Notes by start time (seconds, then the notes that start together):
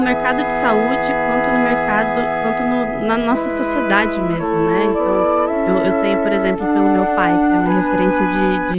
0.00 E3 B3 G#4 E5
3.29 G#3 E4 B4
4.37 A3 A4 C#5
4.93 B3 D5
5.46 C#4 E5
6.57 D4 F#5
7.64 B3 B4 G#5